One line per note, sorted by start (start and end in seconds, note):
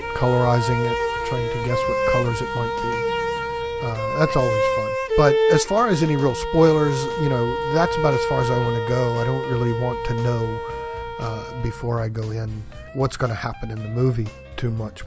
0.00 1.68 A#4
1.68 2.24 C5
2.24 3.94 A#4
3.95 5.08 C5
5.08 5.65 A4
5.66 11.88 A#4